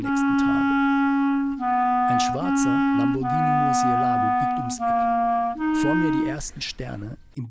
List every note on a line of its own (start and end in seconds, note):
0.00 1.58 C#4
1.58 2.36 B3
2.40 3.19 C#4
3.19 4.77 B3
4.77 5.55 A#3
5.55 6.34 D#4